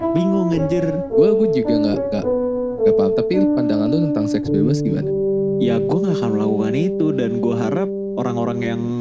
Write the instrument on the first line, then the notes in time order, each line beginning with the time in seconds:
tuba
0.00 E4
0.56 C#4
1.10 A3
1.64 D4
1.94 C#4
2.23 B3
2.78 A3
3.33 D4
4.44 D3
5.00 G3